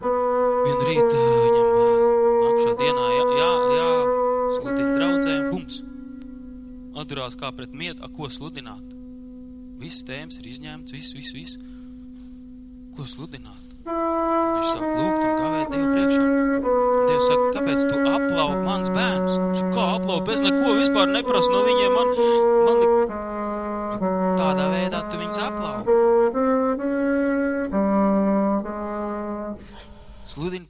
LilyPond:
\new Staff \with { instrumentName = "bassoon" } { \time 4/4 \tempo 4 = 65 b4 ais2 b4~ | b4 cis'4 b2~ | b1~ | b2. e'4 |
dis'4 cis'4 b4 cis'4 | fis2 cis'4 b4 | ais4 gis4 fis4 gis4 | ais8 c'8 cis'4 g4 gis4 | }